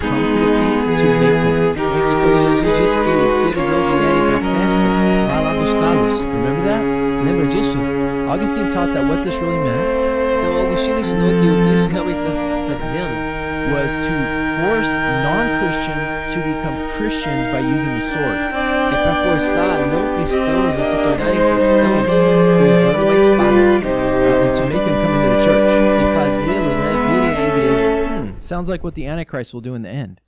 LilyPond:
<<
  \new Staff \with { instrumentName = "violin" } { \time 4/4 \tempo 4 = 68 gis'2 ais'4 b'4 | cis''4 dis''2 f''4~ | f''1~ | f''2~ f''8 g''4.~ |
g''2.~ g''8 f''8 | g''2. dis''4 | c''4 d''2 c''4 | d''2 e''2 | }
  \new Staff \with { instrumentName = "violin" } { \time 4/4 dis'4 gis'4 g'4 gis'8 fis'8 | f'4 ais'4 gis'2~ | gis'2~ gis'8 c''4.~ | c''8 a'4 ais'2~ ais'8~ |
ais'1~ | ais'4 d''4 g'2 | c''2 b'4 g'4 | b'2. a'4 | }
  \new Staff \with { instrumentName = "viola" } { \time 4/4 b2 dis'2 | cis'2 c'4 cis'4~ | cis'2~ cis'8 c'4.~ | c'4. d'4 dis'4.~ |
dis'1~ | dis'4 d'2 c'8 d'8 | dis'4 gis'4 g'8 f'8 dis'4 | d'2~ d'8 b8 cis'4 | }
  \new Staff \with { instrumentName = "cello" } { \time 4/4 gis4 e4 dis4 gis4 | ais8 gis8 fis4 gis4 cis4~ | cis4. cis'4 a4.~ | a8 f4 ais4 dis4.~ |
dis2. dis'4~ | dis'8 d'8 c'8 b4. c'8 ais8 | gis8 g8 f4 g4 c4 | g2 gis4 a4 | }
>>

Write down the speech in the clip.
come to the feast, to make them. né, que quando Jesus disse que se eles não vierem para a festa, vá lá buscá-los. Remember that? Lembra disso? Augustine taught that what this really meant Então Augustino ensinou que o que isso realmente está dizendo was to force non-Christians to become Christians by using the sword. é para forçar não cristãos a se tornarem cristãos usando uma espada uh, and to make them come into the church. e fazê-los, né, virem à igreja. Hmm, sounds like what the Antichrist will do in the end.